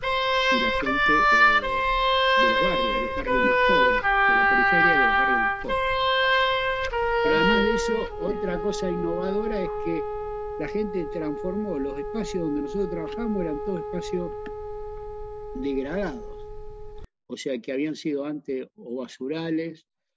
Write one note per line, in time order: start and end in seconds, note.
0.02 0.83 C5
0.85 1.61 D5
1.61 3.24 C5
3.25 4.02 B4
4.02 5.64 G4
5.68 6.90 C5
6.91 8.09 A#4
8.09 17.01 G#4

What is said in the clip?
y la gente eh, de los barrios, de los barrios más pobres, de la periferia y de los barrios más pobres. Pero además de eso, otra cosa innovadora es que la gente transformó los espacios donde nosotros trabajamos, eran todos espacios degradados. O sea, que habían sido antes o basurales,